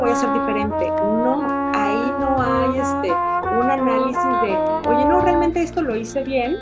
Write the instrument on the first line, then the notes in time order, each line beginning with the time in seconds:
trombone
0.00 C#4
0.69 D#4
1.38 C#4
2.43 C4
2.76 C#4
3.08 F4
3.44 F#4
3.77 C4
4.14 F4
4.48 D#4
4.82 D4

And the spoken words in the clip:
voy a hacer diferente. No, ahí no hay este, un análisis de, oye, no, realmente esto lo hice bien,